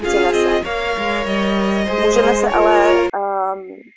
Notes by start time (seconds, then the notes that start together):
0.00 C#4 F4 G#4 F5
0.30 C4 D#5
0.63 A#3 A#4 C#5 F5
0.97 G#3
1.25 G3 D#5
1.84 G#3 G#4 C5
2.47 A#3 A#4 C#5
2.53 F4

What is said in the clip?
přinese. Můžeme se ale um,